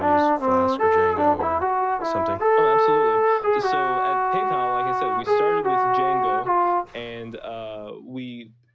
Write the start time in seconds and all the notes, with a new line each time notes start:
0.00 D4
0.40 C4
0.79 A4
1.17 D4
1.41 E4
1.61 F#4
2.00 E4
2.40 A4
3.43 G#4
3.63 F#4
5.26 G#4
5.64 F#4
6.45 F4